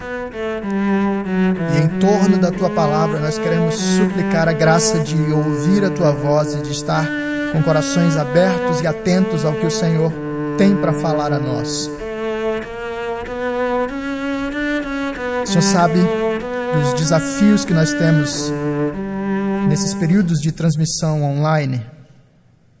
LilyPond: \new Staff \with { instrumentName = "cello" } { \time 4/4 \tempo 4 = 95 b8 a8 g4 fis8 e8 fis4 | gis4 a4 fis8 g8 a4 | d2. d'4 | cis'4 b4 a2 |
d2. a4 | ais4 b4 cis'4 d'8 cis'8 | b8 g8 a4 b4 cis'4 | d'4 d4 g2 | }